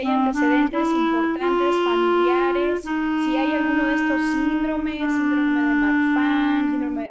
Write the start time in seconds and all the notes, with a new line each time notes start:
0.00 C4
0.33 D4
0.71 E4
1.38 F4
2.83 D#4
4.97 D4